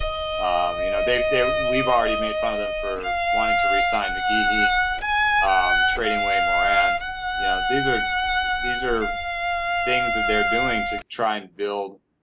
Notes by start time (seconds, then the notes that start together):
0.00 D#5
3.03 F5
4.00 F#5
5.00 G#5
5.47 F#5
6.03 F5
7.00 F#5
9.00 F5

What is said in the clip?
Um, you know, they they we've already made fun of them for wanting to re-sign McGehee, um, trading away Moran. You know, these are these are things that they're doing to try and build